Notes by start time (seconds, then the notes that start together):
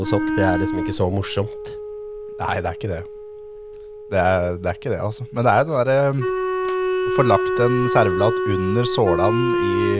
0.00 D#4
0.95 G#4
6.18 F#4
9.03 F4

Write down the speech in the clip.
og sokk. Det er liksom ikke så morsomt. Nei, det er ikke det. Det er, det er ikke det, altså. Men det er det derre å få lagt en servelat under sålene i,